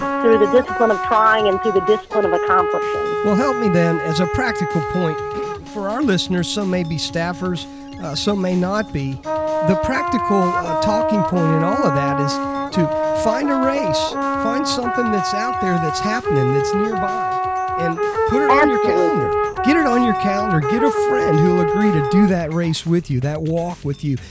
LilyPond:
\new Staff \with { instrumentName = "trombone" } { \time 4/4 \tempo 4 = 86 cis'4 fis'2 gis'4~ | gis'1 | cis'1~ | cis'4~ cis'16 dis'4 f'4 dis'8.~ |
dis'16 cis'2 dis'4 e'8 dis'16~ | dis'16 cis'4 fis'2 gis'8.~ | gis'16 fis'4. gis'16 a'16 gis'4.~ gis'16 | fis'4. gis'16 a'16 gis'2 | }